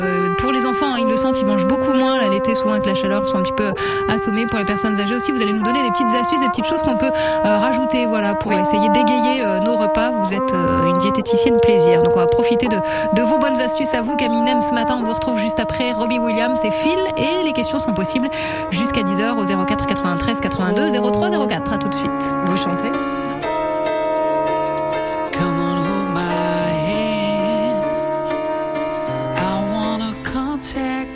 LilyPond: \new Staff \with { instrumentName = "trombone" } { \time 4/4 \tempo 4 = 64 g'4 c'2. | g'2 f'4 dis'4~ | dis'4 d'4 dis'4 c'4 | ais4. dis'4. d'4 |
dis'1 | cis'2 gis4 cis'4~ | cis'4 dis'2 cis'4 | dis'1 | }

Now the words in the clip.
pour les enfants. hein, ils le sentent, ils mangent beaucoup moins là l'été souvent avec la chaleur, ils sont un petit peu assommés. Pour les personnes âgées aussi, vous allez nous donner des petites astuces, des petites choses qu'on peut rajouter voilà pour Oui. essayer d'égayer nos repas. Vous êtes euh, une diététicienne plaisir, donc on va profiter de de vos bonnes astuces à vous. Camille Nem, ce matin, on vous retrouve juste après Robbie Williams et Phil et les questions sont possibles jusqu'à 10h au 04 93 82 03 04. À tout de suite. Vous chantez? Come on, hold my hand. I wanna contact